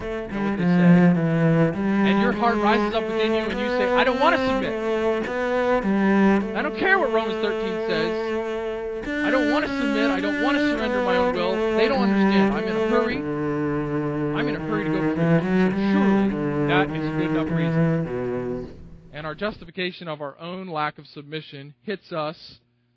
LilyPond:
\new Staff \with { instrumentName = "cello" } { \time 4/4 \tempo 4 = 103 a8 g8 f4 e4 g4 | gis4 a4 b4 c'4 | a4 b4 g4 a4~ | a2.~ a8 d'8~ |
d'8 cis'4 d'4 b4 a8~ | a8 g4 a4 d4.~ | d4 dis4 e8 fis8 g4 | d4 dis4 e4 b,4 | }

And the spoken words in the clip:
You know what they say. And your heart rises up within you and you say, I don't want to submit. I don't care what Romans 13 says. I don't want to submit. I don't want to surrender my own will. They don't understand. I'm in a hurry. I'm in a hurry to go preach. So surely that is a good enough reason. And our justification of our own lack of submission hits us.